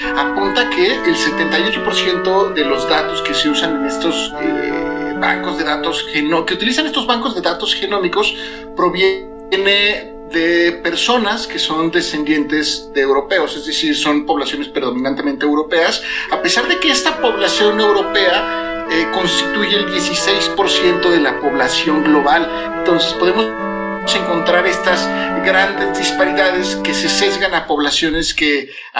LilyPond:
<<
  \new Staff \with { instrumentName = "flute" } { \time 4/4 \tempo 4 = 70 b'4 cis''4 dis''4 e''4~ | e''4 fis''2 e''4~ | e''1~ | e''1~ |
e''2. cis''4 | d''4 e''4 cis''4 d''4 | cis''8 b'4. e''4 cis''4 | d''4 e''4 fis''4 b'4 | }
  \new Staff \with { instrumentName = "oboe" } { \time 4/4 fis'8 gis'8 a'2 b'4 | a'1~ | a'1~ | a'1~ |
a'1 | b'8 a'8 b'4 a'4. gis'8 | a'4 gis'8 a'8 b'8 gis'8 a'4~ | a'2.~ a'8 g'8 | }
  \new Staff \with { instrumentName = "clarinet" } { \time 4/4 d'4 e'4 fis'4 g'4 | cis'4 d'2 cis'4~ | cis'1~ | cis'1~ |
cis'2. fis'4 | e'2. d'8 e'8 | fis'4 e'2. | a4 cis'4 d'2 | }
  \new Staff \with { instrumentName = "bassoon" } { \time 4/4 b4 a8 g8 fis4 e4 | a4 d8 e8 fis8 d8 a4~ | a1~ | a1~ |
a1 | gis2 a8 cis'8 fis8 e8 | d4 e8 fis8 gis8 e8 a8 g8 | fis4 g8 fis8 e8 d8 g4 | }
>>